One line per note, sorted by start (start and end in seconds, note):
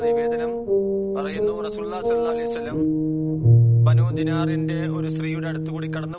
0.00 0.66 A#3
0.66 1.34 G3
1.35 2.01 G#3
2.01 2.70 A#3
2.71 3.39 D#3
3.43 4.09 A#2
4.09 6.14 D#3